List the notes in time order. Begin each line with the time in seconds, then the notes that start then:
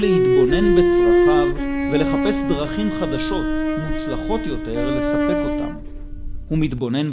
0.00 F#4
0.48 F4
1.56 C#4
2.64 D#4
4.73 D4